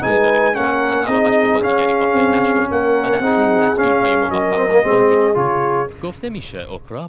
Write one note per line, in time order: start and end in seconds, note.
0.00 0.55 G#3
0.00 0.53 D#4
0.00 0.55 B4
0.00 0.55 G#5
0.53 1.06 A#3
0.53 1.07 C#4
0.53 1.07 A#4
0.53 1.06 F#5
1.06 1.60 C4
1.06 1.60 D#4
1.06 2.67 G#4
1.06 1.60 D#5
1.60 2.13 C#4
1.60 3.21 C#4
1.60 2.70 F5
2.13 2.66 C4
2.70 3.19 A#3
2.70 3.22 A#4
2.70 3.78 F#5
3.19 3.72 C4
3.19 3.76 D#4
3.19 4.29 G#4
3.77 4.29 C#4
3.77 4.55 C#4
3.77 4.30 F5
4.29 4.83 F#3
4.29 4.84 A#4
4.29 5.37 D#5
4.55 4.68 C4
4.69 4.82 A#3
4.82 5.35 G#3
4.82 5.34 C4
4.82 5.91 G#4
5.34 5.89 C#3
5.34 5.87 F4
5.34 5.90 C#5